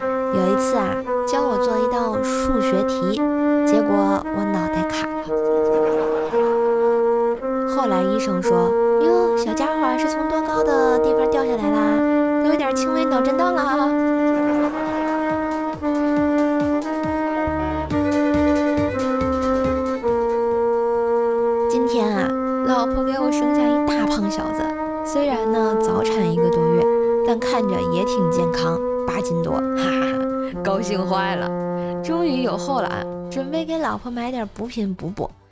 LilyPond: \new Staff \with { instrumentName = "bassoon" } { \time 4/4 \tempo 4 = 57 c'4 b4 c'4 d'4 | dis'4 dis4 ais4 c'4 | ais4 dis'4 dis4 d'4 | c'4 d'4 dis'4 d'4 |
dis'4 d'4 c'4 ais4~ | ais4 c'4 d'4 dis'4 | a4 ais4 b2 | c'4 f2. | }